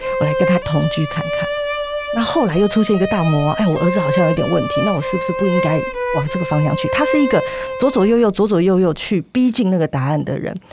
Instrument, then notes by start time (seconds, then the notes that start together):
violin
0.00 C5
0.62 D5
2.51 D#5
3.75 C5
4.37 D5
5.00 C5
5.93 B4
6.26 C5